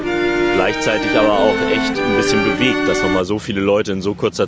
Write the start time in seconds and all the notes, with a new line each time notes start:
0.00 D4 F4 A#4 F5
0.66 D#4 G5
0.99 D4
1.30 A3 C4 A4 F#5
1.93 B3 D4 G4 G5
2.27 C#4
2.57 D4 F#4 F#5